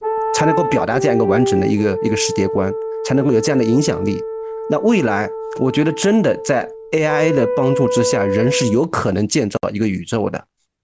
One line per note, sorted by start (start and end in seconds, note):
0.01 0.89 A4
0.91 1.76 G4
1.76 7.05 A4
7.06 8.80 B4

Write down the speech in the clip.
才能够表达这样一个完整的一个一个世界观，才能够有这样的影响力。那未来我觉得真的在 AI 的帮助之下，人是有可能建造一个宇宙的。